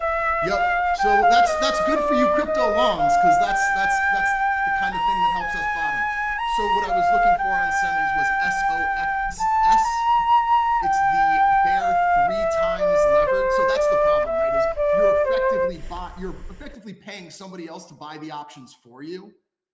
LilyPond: \new Staff \with { instrumentName = "flute" } { \time 4/4 \tempo 4 = 122 e''4 f''4 g''8 f''8 dis''4 | d''4 dis''4 f''4 g''4~ | g''2 ais''4 gis''4~ | gis''4 ais''4 f''4 g''4~ |
g''2. a''4 | ais''2 g''2 | f''4 e''4 d''4 c''4 | d''4 e''4 d''4 c''4 | }